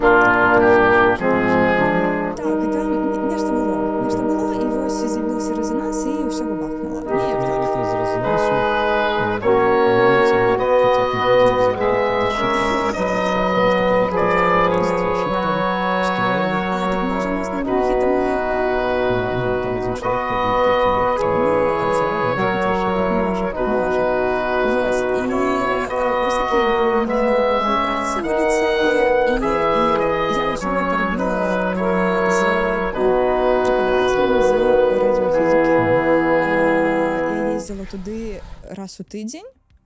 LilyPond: <<
  \new Staff \with { instrumentName = "oboe" } { \time 4/4 \tempo 4 = 51 f'8 g'8 gis'4 ais'2~ | ais'2. b'4 | cis''4 dis''4 e''4 dis''4 | d''8 cis''2~ cis''8 b'4~ |
b'4 dis''4 cis''2 | b'4. cis''8 dis''4 e''4 | fis''4 e''8 dis''8 cis''8 b'8 cis''4 | b'2 gis'2 | }
  \new Staff \with { instrumentName = "saxophone" } { \time 4/4 d'4 c'8 d'8 dis'2~ | dis'2 g'4 gis'4 | fis'2 gis'8 ais'8 b'4~ | b'2 ais'4 fis'4~ |
fis'4 b'2 ais'4 | fis'2 b'2~ | b'2. ais'4 | fis'2 e'2 | }
  \new Staff \with { instrumentName = "trombone" } { \time 4/4 ais4 gis4 g2~ | g2 dis'2 | cis'4 b4. cis'8 dis'8 b8 | gis'4 fis'4. e'8 dis'4~ |
dis'4 fis'4 gis'4 fis'8 e'8 | dis'4. e'8 fis'4 b8 cis'8 | dis'8 b8 gis'4 cis'8 dis'8 e'4 | dis'4 b2. | }
  \new Staff \with { instrumentName = "bassoon" } { \time 4/4 ais,4 f4 dis2~ | dis2. gis4 | ais4 b4 gis4 fis4 | f4 fis2 b,4~ |
b,4 b4 e4 fis4 | b,2 b8 ais8 gis4 | dis4 e4 fis2 | b,4 dis4 e2 | }
>>